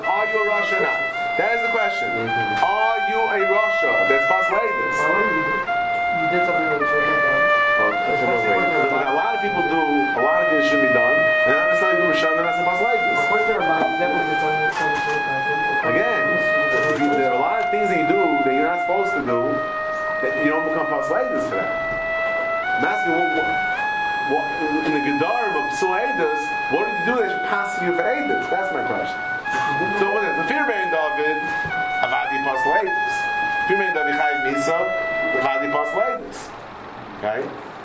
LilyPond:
\new Staff \with { instrumentName = "trumpet" } { \time 4/4 \tempo 4 = 53 e''4 f''4 g''4 e''4 | c''4 f''4 d''4 f''4 | g''4 dis''2 f''4 | g''4 gis''4 dis''4 f''4~ |
f''4 dis''2 e''4 | fis''4 gis''2. | fis''2 gis''2 | fis''8 gis''16 a''16 gis''4 fis''8 e''4. | }